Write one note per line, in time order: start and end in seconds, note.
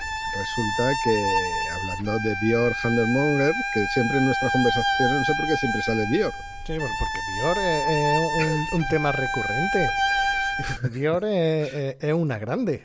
0.00 2.00 A5
2.05 6.78 G5
6.78 8.78 A5
8.80 10.77 G5